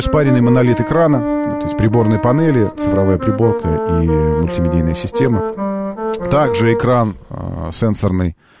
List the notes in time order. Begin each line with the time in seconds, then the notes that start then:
0.00 C4
0.24 D4
0.40 A#3
0.63 D#4
1.05 D4
1.89 D#4
2.75 D4
3.18 C4
3.39 A#3
3.61 A3
4.06 A#3
4.44 F3
5.12 A#3
5.30 A3
5.56 G3
5.95 A3
6.18 F3
6.41 A#3